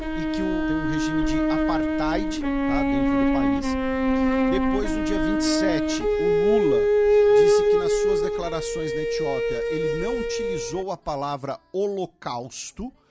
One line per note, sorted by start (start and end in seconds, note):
0.00 2.40 D#4
2.42 3.62 C#4
3.62 4.82 C4
4.83 6.00 D#4
6.00 8.40 G#4
8.43 10.83 A#4